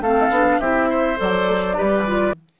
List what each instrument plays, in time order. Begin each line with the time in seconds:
0.00 bassoon A3, clarinet C4, oboe A4, flute F5
0.30 bassoon B3, clarinet D4
0.59 bassoon C4, clarinet E4, oboe G4, flute E5
0.89 oboe C5
1.16 bassoon F#3, clarinet A4, flute D5
1.76 bassoon G3, clarinet G4, oboe B4
2.06 clarinet F4